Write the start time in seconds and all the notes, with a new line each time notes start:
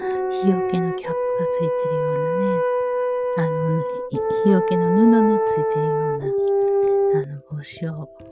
0.00 F#4
1.04 B4
4.13 A4
6.22 G4